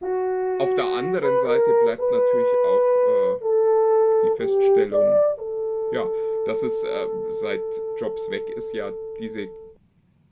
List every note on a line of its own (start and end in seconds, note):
0.01 1.21 F#4
1.21 1.45 B4
1.46 1.94 A#4
1.98 3.41 B4
3.41 4.39 A4
4.39 4.88 G4
4.91 5.37 D5
5.37 9.76 A4